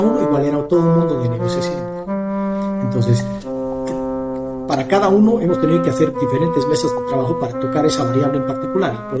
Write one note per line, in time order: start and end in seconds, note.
0.00 0.67 D3
0.71 1.37 E3
1.37 2.05 F3
2.05 3.42 G3
3.42 5.46 C3
5.46 6.12 C4
6.12 7.48 B3
7.51 8.86 C4
8.86 9.17 G#3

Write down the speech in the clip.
uno igual era todo un mundo de negociación. Entonces, para cada uno hemos tenido que hacer diferentes mesas de trabajo para tocar esa variable en particular, y por